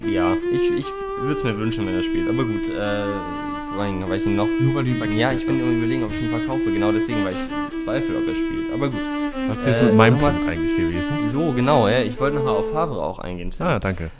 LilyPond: \new Staff \with { instrumentName = "viola" } { \time 4/4 \tempo 4 = 148 e'4 f'4 g'2 | e'2. d'4~ | d'2 e'2 | dis'4 e'2 dis'4 |
e'4. d'8 c'8 d'8 e'4~ | e'2 d'4 c'8 b8 | a4 d'4 e'4 d'4 | b2 a2 | }